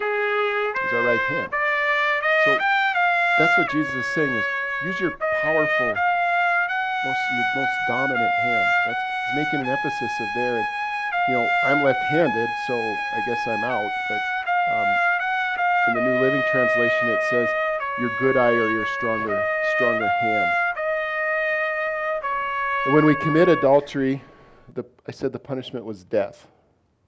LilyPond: \new Staff \with { instrumentName = "trumpet" } { \time 4/4 \tempo 4 = 81 gis'4 c''4 d''4 dis''8 g''8 | f''4 cis''2 dis''4 | f''4 fis''2 f''4 | fis''4 gis''2 f''4 |
fis''8 gis''2 fis''4 f''8~ | f''8 fis''8 f''8 dis''2~ dis''8 | cis''2 dis''4 f''4 | dis''2 cis''2 | }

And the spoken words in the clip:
It was our right hand. So that's what Jesus is saying is use your powerful, most, your most dominant hand. That's, he's making an emphasis of there. And, you know, I'm left-handed, so I guess I'm out, but um, in the New Living Translation, it says, your good eye or your stronger, stronger hand. And when we commit adultery, the, I said the punishment was death.